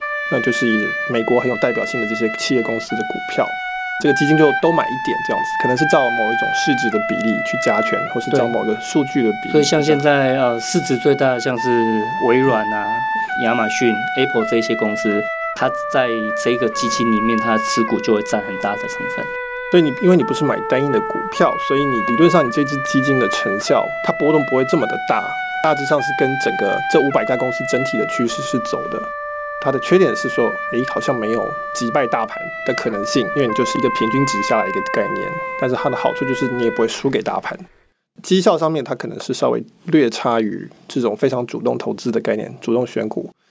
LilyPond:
\new Staff \with { instrumentName = "trumpet" } { \time 4/4 \tempo 4 = 52 d''4 e''4. fis''4 g''8 | a''4 g''4 e''4 fis''4~ | fis''2 a''4. fis''8~ | fis''8 e''4 d''4 cis''4 b'8~ |
b'4. a'4 cis''4 d''8~ | d''8 e''4 fis''4 g''4 e''8~ | e''8 d''2.~ d''8 | e''8 d''8 c''2 b'4 | }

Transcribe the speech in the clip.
那就是美国很有代表性的这些企业公司的股票。这个基金就都买一点这样子，可能是照某一种市值的比例去加权，或是照某个数据的比例。所以像现在呃市值最大的像是微软啊、亚马逊、Apple 这些公司，它在这个基金里面，它的持股就会占很大的成分。对你，因为你不是买单一的股票，所以你理论上你这支基金的成效，它波动不会这么的大，大致上是跟整个这五百家公司整体的趋势是走的。它的缺点是说，诶，好像没有击败大盘的可能性，因为你就是一个平均值下来一个概念。但是它的好处就是你也不会输给大盘，绩效上面它可能是稍微略差于这种非常主动投资的概念，主动选股。